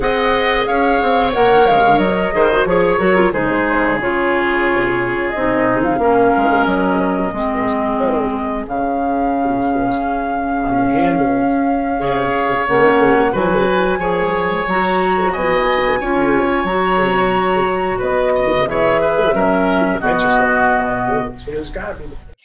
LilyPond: <<
  \new Staff \with { instrumentName = "flute" } { \time 4/4 \tempo 4 = 90 fis''4 f''4 fis''8 f''8 dis''4 | cis''8 ais'8 c''4 cis''2 | dis''8. f''4~ f''16 dis''2~ | dis''4 f''2.~ |
f''2. fis''4 | gis''2 ais''4 gis''4~ | gis''4 ais''2 dis''4 | e''2 dis''2 | }
  \new Staff \with { instrumentName = "oboe" } { \time 4/4 dis''4 cis''2~ cis''8 c''8 | cis''4 gis'2.~ | gis'4 ais'2 gis'4~ | gis'1~ |
gis'2 cis''2 | b'4 cis''2 dis''4 | cis''2. b'8 dis''8 | cis''8 b'8 ais'4 fis'2 | }
  \new Staff \with { instrumentName = "clarinet" } { \time 4/4 gis'2 ais'4. gis'16 fis'16 | gis'8 fis'16 f'16 dis'4 f'2 | dis'4 cis'2 c'4~ | c'4 cis'2.~ |
cis'2 gis'4 cis'4 | fis'4 gis'4 fis'2 | f'4 fis'2. | gis'4 cis'4 b2 | }
  \new Staff \with { instrumentName = "bassoon" } { \time 4/4 c'4 cis'8 c'8 ais8 gis8 fis8 dis8 | f8 fis8 gis4 cis2 | c'4 ais8 gis8 fis4 gis4~ | gis4 cis2. |
cis'2. ais4 | fis4 f4 fis4 b4 | cis'4 fis2 b4 | e4 fis4 b,2 | }
>>